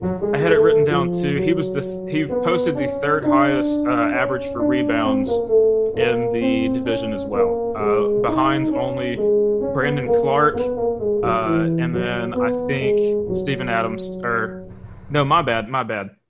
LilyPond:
\new Staff \with { instrumentName = "tuba" } { \time 4/4 \tempo 4 = 131 fis8 gis8 a4 f4 fis4~ | fis4 b4 cis'4 d'4~ | d'4 cis'4 d'4 c'8 ais8 | a4 ais4 c'4 cis'4 |
ais4 gis4 dis'4 cis'4 | gis4 cis'8 b8 ais4 b8 ais8 | gis8 fis8 e4 fis4 b4 | gis4 fis2. | }